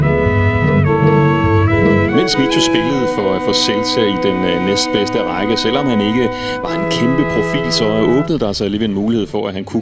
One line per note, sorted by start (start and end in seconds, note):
0.00 0.85 G#3
0.00 0.84 B3
0.00 0.83 B4
0.00 0.84 E5
0.83 1.68 A3
0.83 2.30 E4
0.83 1.66 A4
0.83 1.67 C#5
1.67 2.11 G#3
1.67 2.09 B4
1.67 2.08 E5
2.08 2.31 A3
2.08 2.30 C#5
2.08 2.50 F#5
2.30 2.52 G#3
2.30 2.40 D#4
2.30 8.32 B4
2.40 2.92 E4
2.50 2.71 F#3
2.50 2.91 G#5
2.71 2.92 E3
2.92 6.65 B3
2.92 6.66 D#4
2.92 6.64 F#5
6.65 8.31 E3
6.65 8.33 G#4
6.65 8.31 E5